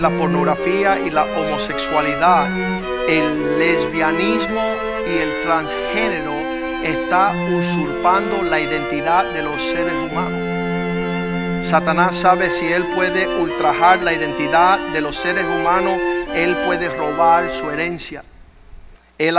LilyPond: <<
  \new Staff \with { instrumentName = "violin" } { \time 4/4 \tempo 4 = 107 cis''2 dis''4 e''4 | fis''4 dis''4 b'4 e''4~ | e''4 fis''4 g''2~ | g''4 a''4 f''2 |
g''4. f''2~ f''8~ | f''4 a''2. | b''8 c'''8 ais''2 g''4 | a''4 g''4 e''2 | }
  \new Staff \with { instrumentName = "violin" } { \time 4/4 ais'8 gis'8 g'4 c''4 cis''4 | b'8 ais'8 b'4 fis'4 b'4 | c''2 d''4 c''4~ | c''2. d''4~ |
d''4 c''4 a'2~ | a'4 c''2 d''4 | dis''4 d''2 c''4~ | c''4 d''4 c''2 | }
  \new Staff \with { instrumentName = "viola" } { \time 4/4 f'4 dis'8 cis'8 gis'2 | fis'2 dis'4 e'4 | a'2 g'8 f'8 e'4~ | e'4 f'2.~ |
f'4 e'4 c'2~ | c'4 f'2.~ | f'2. g'4 | f'4 d'4 g'2 | }
  \new Staff \with { instrumentName = "cello" } { \time 4/4 f4 ais4 gis4 cis'4 | fis4 b4 a4 gis4 | a4 dis'4 b4 c'4~ | c'4 f4 a4 ais4~ |
ais4 c'4 f2~ | f2 f'8 e'8 d'8 c'8 | ais8 a8 ais8 c'8 d'4 e'4 | f'4 b4 c'2 | }
>>